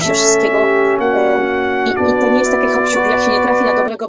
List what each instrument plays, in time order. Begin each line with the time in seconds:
0.00 tuba A3, trombone C#4, horn A4, trumpet E5
0.52 horn G4
0.98 tuba A#3, horn F#4, trumpet F#5
1.95 tuba B3, trombone D4, trumpet D5
2.43 trombone E4
2.92 trombone F#4, horn B4